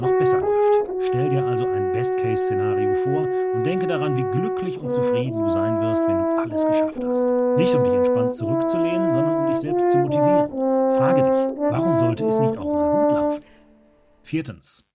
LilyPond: \new Staff \with { instrumentName = "horn" } { \time 4/4 \tempo 4 = 143 fis'4 gis'4 fis'2~ | fis'1~ | fis'2.~ fis'8 b8~ | b8 e'2. dis'8~ |
dis'8 b2.~ b8 | e'2. f'4 | d'4 c'2~ c'8 d'8 | e'4 a4 d'2 | }